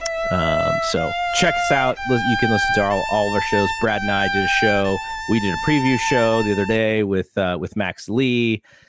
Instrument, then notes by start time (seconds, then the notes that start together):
violin
0.00 E5
0.95 F5
1.96 G5
2.90 A5
3.87 G5
4.84 A5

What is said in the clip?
Um, so check us out. You can listen to all, all of our shows. Brad and I did a show. We did a preview show the other day with uh, with Max Lee